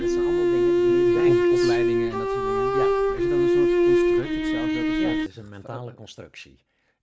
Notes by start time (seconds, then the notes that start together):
0.00 F4
2.11 G4
3.17 F4
4.23 D#4